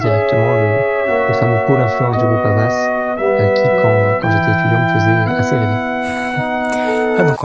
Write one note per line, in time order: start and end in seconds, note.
0.00 1.08 C#4
0.00 1.06 G#4
0.00 2.12 C#5
0.00 2.11 E5
1.06 2.13 A#3
1.06 3.17 F#4
2.11 3.19 B3
2.11 6.84 B4
2.11 3.16 D#5
3.16 3.71 G3
3.16 4.22 B3
3.16 4.21 E5
3.71 4.21 F#3
4.21 5.25 E3
4.21 6.33 E4
4.21 5.26 G5
5.25 7.36 B3
5.25 7.36 F#5
6.34 7.36 D#4
6.84 7.36 A4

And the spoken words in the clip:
directement le, le fameux pôle influence du groupe Avas qui, quand, quand j'étais étudiant, me faisait assez rêver. ah, donc